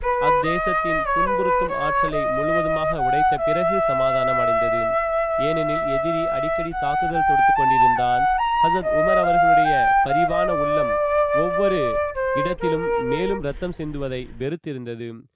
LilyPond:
\new Staff \with { instrumentName = "flute" } { \time 4/4 \tempo 4 = 143 b'4 dis''4. cis''8 b'4 | cis''4 dis''2 fis''4 | e''1~ | e''1 |
fis''4 g''4 a''4 fis''4 | ais''4 dis''4 f''4 g''4 | f''8 dis''8 d''2.~ | d''4 c''4 ais'2 | }